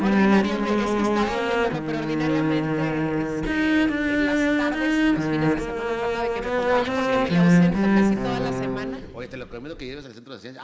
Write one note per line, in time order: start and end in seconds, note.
0.00 0.43 G3
0.43 1.27 G#3
1.27 1.70 A#3
1.71 3.43 D#3
3.46 3.88 D#4
3.88 4.73 D4
4.73 5.16 D#4
5.16 5.58 D#3
5.58 6.43 A#3
6.43 6.86 B3
6.86 7.29 C4
7.29 7.72 F3
7.74 8.15 G3
8.15 9.01 C3